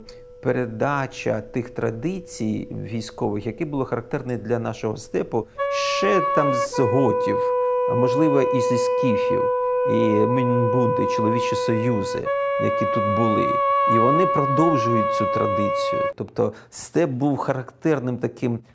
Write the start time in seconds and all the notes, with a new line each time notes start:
0.00 B4
5.56 C#5
6.71 B4
12.23 C#5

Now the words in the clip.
Передача тих традицій військових, які були характерні для нашого степу, ще там з готів, а можливо, і зі скіфів і Мінбуди, чоловічі союзи, які тут були. І вони продовжують цю традицію. Тобто степ був характерним таким,